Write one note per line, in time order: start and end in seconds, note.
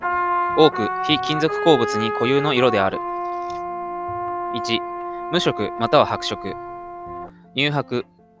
0.02 0.72 F4
0.72 1.45 F#4
1.47 2.55 G#4
2.55 2.92 F#4
2.92 7.30 F4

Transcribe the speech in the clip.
多く非金属鉱物に固有の色である。1、無色または白色。乳白。